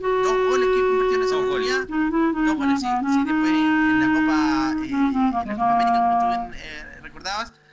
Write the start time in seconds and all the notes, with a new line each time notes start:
0.00 F#4
1.88 D#4
2.10 E4
2.32 D#4
2.56 C#4
2.80 B3
3.01 C#4
3.24 D#4
4.89 C#4
5.11 C4
5.31 A#3
5.45 G#3
5.56 A#3